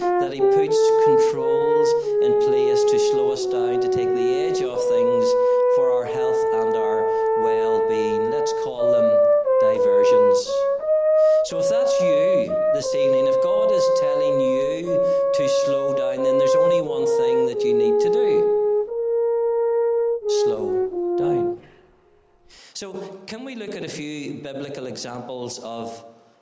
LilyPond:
\new Staff \with { instrumentName = "horn" } { \time 4/4 \tempo 4 = 89 f'8 g'8 a'4 ais'4 gis'4~ | gis'4 fis'2 b'4~ | b'4 a'2.~ | a'4 d''4 c''8 b'4 cis''8 |
dis''4 cis''4. dis''8 c''4~ | c''2 cis''2 | c''4 ais'4 gis'2 | ais'2 gis'8 fis'8 f'4 | }